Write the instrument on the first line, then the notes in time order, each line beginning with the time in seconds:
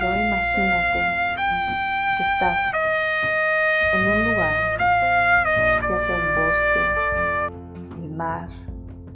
trumpet
0.00 F5
1.37 G5
2.72 D#5
4.78 F5
5.45 D#5
5.81 D5